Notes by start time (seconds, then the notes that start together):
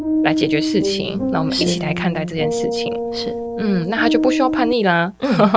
0.00 D#4
0.79 G3
1.19 C4
1.57 F3
2.39 A#3
3.96 D#4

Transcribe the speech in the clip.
来解决事情，那我们一起来看待这件事情。是，嗯，那他就不需要叛逆啦，嗯、